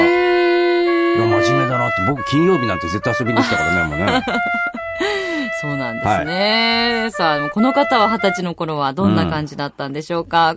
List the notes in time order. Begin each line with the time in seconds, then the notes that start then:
0.00 B4
0.85 C#5
1.29 D5
1.71 E5
2.16 C#5
3.01 D5
3.25 E5
3.46 F5
3.90 E5
4.08 F5
4.20 G5
4.29 F5
4.75 E5
6.24 F#5
7.12 D5
7.57 E5
8.18 F5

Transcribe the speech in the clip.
いえーや、真面目だなって。僕、金曜日なんて絶対遊びに行ってたからね、もうね。そうなんですね。さあ、もうこの方は二十歳の頃はどんな感じだったんでしょうか？